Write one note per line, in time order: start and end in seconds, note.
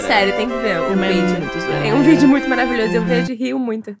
0.00 0.48 B3
0.00 0.92 G4
0.00 0.47 D5
0.00 0.47 F5
0.47 0.93 C4
0.47 0.92 C5
0.47 0.95 E5
0.92 1.40 D4
0.92 1.38 F4
0.92 1.39 B4
0.92 1.40 F5
1.40 1.87 E4
1.40 1.87 G4
1.40 3.28 C5
1.40 1.87 G5
1.87 2.34 F4
1.87 2.32 F4
1.87 2.35 A5
2.32 2.83 C4
2.32 2.79 E4
2.32 2.80 G5
2.80 3.28 F3
2.80 3.03 F4
2.80 3.03 A5
3.05 3.28 E4
3.05 3.28 G5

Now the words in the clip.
sério, tem que ver o Minha mãe é vídeo. muito zoeira. Tem um é. vídeo muito maravilhoso, eu vejo e rio muito.